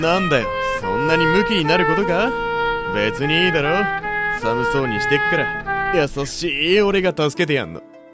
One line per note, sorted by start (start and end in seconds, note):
0.00 0.40 D#5
0.40 0.81 C5
0.81 1.62 A#4
1.63 2.01 A4
2.01 3.21 A#4
3.21 3.61 G#4
3.62 4.01 G4
4.01 4.41 G#4
4.41 4.81 A#4
4.82 5.63 G#4
5.65 6.05 G4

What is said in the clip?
なんだよそんなにムキになることか？別にいいだろ。寒そうにしてっから優しい俺が助けてやんの。